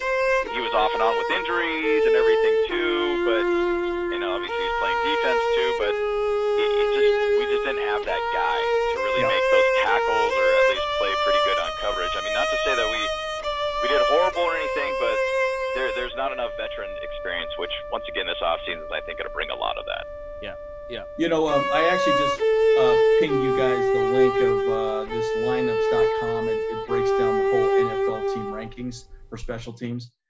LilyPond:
\new Staff \with { instrumentName = "violin" } { \time 4/4 \tempo 4 = 67 c''8 ais'4. a'4 f'4~ | f'4 ais'4. gis'4.~ | gis'4 ais'4 c''4 ais'8 c''8 | d''4 dis''2 d''4 |
c''2 d''2~ | d''1 | cis''4 a'4 g'2 | a'2 g'2 | }